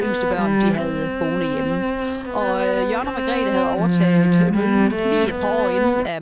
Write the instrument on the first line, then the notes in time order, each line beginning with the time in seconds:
cello
0.00 B3
0.37 G3
0.76 C4
2.25 B3
3.04 C4
3.77 F3
4.54 G3
4.91 A3
5.30 B3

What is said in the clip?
yngste børn, de havde øh, boende hjemme. Og Jørgen og Margrethe havde overtaget møllen lige et par år inden af